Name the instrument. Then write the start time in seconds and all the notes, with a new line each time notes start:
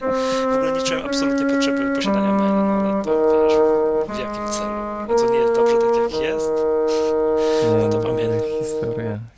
bassoon
0.00 C4
1.04 C#4
2.03 G3
3.04 D#3
4.07 G#3
5.07 A#3
6.10 D#3